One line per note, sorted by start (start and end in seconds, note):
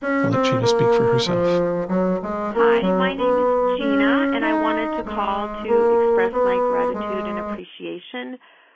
0.01 0.31 C#4
0.31 0.61 C4
0.61 1.24 A#3
1.25 1.88 F3
1.88 2.20 F#3
2.22 2.53 G#3
2.53 2.81 A#3
2.81 3.13 F#3
3.18 3.78 B3
3.78 4.40 C#4
4.40 5.03 D#4
5.05 5.67 G#3
5.67 6.30 A#3
6.32 6.93 B3
6.93 7.56 G#3